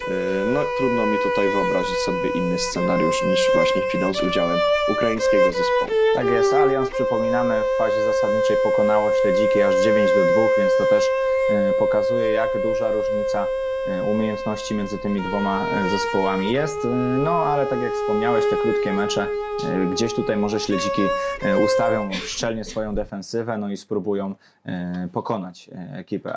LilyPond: \new Staff \with { instrumentName = "violin" } { \time 4/4 \tempo 4 = 87 b'1 | c''2 d''4. c''8 | b'8 a'8 g'4 c''2~ | c''1~ |
c''1~ | c''2 ais'2 | gis'1~ | gis'2 cis''4 c''4 | }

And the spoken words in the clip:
No trudno mi tutaj wyobrazić sobie inny scenariusz niż właśnie finał z udziałem ukraińskiego zespołu. Tak jest, Allianz przypominamy w fazie zasadniczej pokonało Śledziki aż 9 do 2, więc to też pokazuje jak duża różnica umiejętności między tymi dwoma zespołami jest. No ale tak jak wspomniałeś, te krótkie mecze gdzieś tutaj może śledziki e, ustawią szczelnie swoją defensywę, no i spróbują e, pokonać ekipę